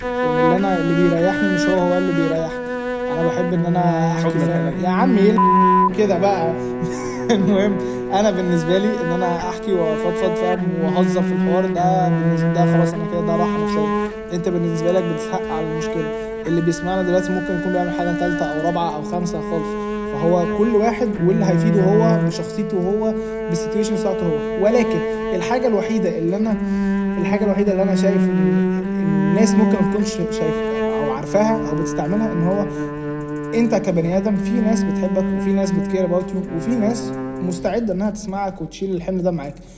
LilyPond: \new Staff \with { instrumentName = "cello" } { \time 4/4 \tempo 4 = 51 b8 cis'8 d'8 cis'8 b4 e4 | fis4 b,2 b4 | a4 fis4 e4 gis4 | a2 d'2 |
gis2 e4 a4~ | a2~ a8 g4 fis8~ | fis8 g4 a4 d4.~ | d4 g2 c4 | }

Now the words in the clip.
وإن اللي أنا اللي بيريحني مش هو هو اللي بيريحك أنا بحب إن أنا أحكي. يا عم إيه كده بقى؟ المهم أنا بالنسبة لي إن أنا أحكي وأفضفض فاهم وأهزر في الحوار ده بالنسبة ده خلاص أنا كده ده راحة نفسية. أنت بالنسبة لك بتسحق على المشكلة. اللي بيسمعنا دلوقتي ممكن يكون بيعمل حاجة ثالثه أو رابعة أو خامسه خالص. فهو كل واحد واللي هيفيده هو بشخصيته هو بال situation بتاعته هو. ولكن الحاجة الوحيدة اللي أنا الحاجة الوحيدة اللي أنا شايف إن الناس ممكن ما تكونش شايف أو عارفاها أو بتستعملها إن هو أنت كبني آدم في ناس بتحبك وفي ناس بت care about you وفي ناس مستعدة إنها تسمعك وتشيل الحمل ده معاك.